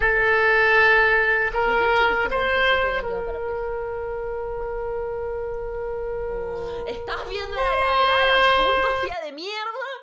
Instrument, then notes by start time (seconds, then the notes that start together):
oboe
0.00 A4
1.53 A#4
2.30 C5
3.02 A#4
7.56 C5